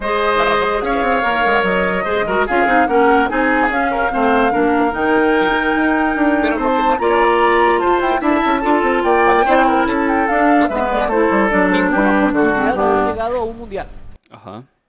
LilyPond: <<
  \new Staff \with { instrumentName = "flute" } { \time 4/4 \tempo 4 = 146 dis''2 f''2 | dis''2 f''4 fis''4 | gis''4 f''2. | g''1 |
a''4 ais''2 a''8 g''8 | a''2 g''2 | a''8 g''8 f''4 e''8 d''8 c''4 | d''8 c''8 b'4 a'4 g'4 | }
  \new Staff \with { instrumentName = "oboe" } { \time 4/4 c''2 cis''2~ | cis''4 c''8 ais'8 gis'4 ais'4 | gis'4. ais'8 c''4 ais'4~ | ais'1 |
c''4 d''2 c''4 | e''4 a'4 d''4 c''8 ais'8 | a'2 b'4 a'4~ | a'4 g'4 fis'4 d'4 | }
  \new Staff \with { instrumentName = "clarinet" } { \time 4/4 gis'2. ais'4~ | ais'4 gis'8 fis'8 f'8 dis'8 cis'4 | dis'4 cis'4 c'4 d'4 | dis'1~ |
dis'4 f'2. | e'4 f'2 e'4~ | e'4 d'4 b4 e'4 | d'2~ d'8 c'8 b4 | }
  \new Staff \with { instrumentName = "bassoon" } { \time 4/4 gis2 cis'8 c'8 ais8 gis8 | fis4 gis4 cis'8 c'8 ais4 | c'4 cis'4 a4 ais4 | dis2 dis'4 d'4 |
c'4 ais2 f'8 e'8 | d'8 cis'8 d'8 c'8 ais4 c'4 | cis'4 d'4 gis4 a8 g8 | fis4 g4 d4 g,4 | }
>>